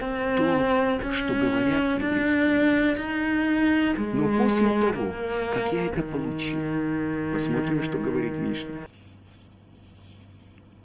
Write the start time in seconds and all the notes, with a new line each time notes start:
0.00 C4
1.02 C#4
2.00 D4
2.96 D#4
3.96 G#3
4.94 A#3
5.96 D#3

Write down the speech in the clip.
то, что говорят еврейские мудрецы. Но после того, как я это получил, посмотрим, что говорит Мишна.